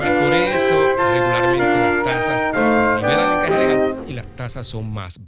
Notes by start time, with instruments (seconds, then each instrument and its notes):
0.00 double bass D4, horn F4, flute B4, trumpet F5
0.46 double bass E4, horn G4, flute C5, trumpet G5
0.96 horn F4, double bass F4, trumpet A5
1.57 double bass D4, flute A#4, trumpet F5
2.06 double bass D#4, horn D#4, trumpet G5
2.52 double bass A3, flute C5, trumpet F5
3.00 double bass B3, horn D4, flute D5, trumpet G5
3.48 double bass C4, horn D#4, flute G4, trumpet D#5